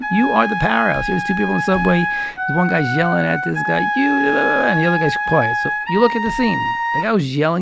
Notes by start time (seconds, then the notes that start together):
0.00 G#5
2.36 F#5
3.53 G#5
5.86 A#5